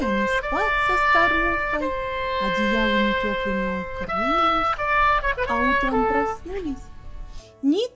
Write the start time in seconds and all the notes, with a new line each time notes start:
0.00 C5
0.42 D5
1.80 C5
4.07 E5
4.77 D5
5.22 C#5
5.37 B4
5.46 C#5
5.91 A4